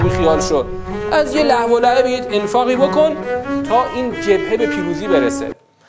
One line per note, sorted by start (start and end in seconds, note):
0.00 0.91 F#3
0.91 1.36 G#3
1.39 1.84 A#3
1.84 2.29 B3
2.29 2.75 G#3
2.77 3.22 F#3
3.22 3.44 B3
3.44 3.64 C#4
3.64 4.10 D#4
4.12 4.58 E4
4.58 5.03 D4
5.03 5.49 C#4